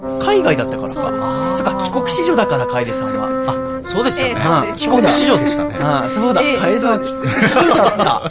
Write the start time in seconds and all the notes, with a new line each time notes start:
0.00 C3
0.94 C4
1.90 B3
2.86 C4
3.83 F4
4.29 E4
4.79 D4
5.72 C4